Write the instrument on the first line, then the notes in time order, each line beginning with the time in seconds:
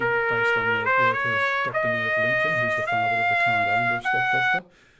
trumpet
0.00 A#4
0.85 C5
1.12 C#5
1.73 D#5
2.86 F5
4.04 F#5